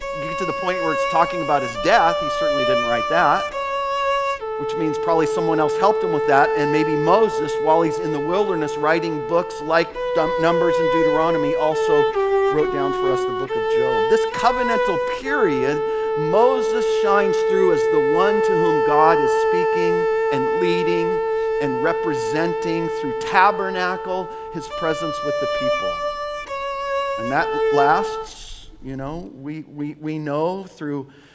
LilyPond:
\new Staff \with { instrumentName = "violin" } { \time 4/4 \tempo 4 = 68 cis''2 d''2 | cis''4 a'2.~ | a'2.~ a'16 b'8.~ | b'4~ b'16 a'8 g'8 fis'4 a'8.~ |
a'16 b'4 a'2~ a'8.~ | a'1~ | a'1 | d''2 cis''4 a'4 | }